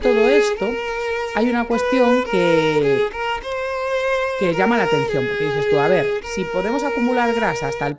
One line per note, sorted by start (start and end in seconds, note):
0.02 0.56 G#4
0.56 1.69 A#4
1.71 2.25 B4
2.25 2.81 A#4
2.83 3.11 G#4
3.12 3.40 A#4
3.42 4.52 C5
4.52 5.08 A#4
5.08 6.21 G#4
6.22 7.91 A#4